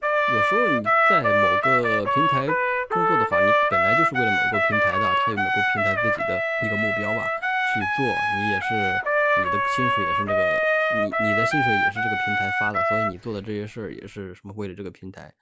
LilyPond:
\new Staff \with { instrumentName = "trumpet" } { \time 4/4 \tempo 4 = 146 d''2 e''4 d''4 | e''8 d''8 cis''4 b'4 a'4 | d''4 e''4 fis''4 e''8 d''8 | cis''4 fis''4 e''8 d''8 e''4~ |
e''2 fis''4 gis''4~ | gis''4 fis''4 d''4 cis''4~ | cis''4 dis''2 e''4 | g''4 fis''2 e''4 | }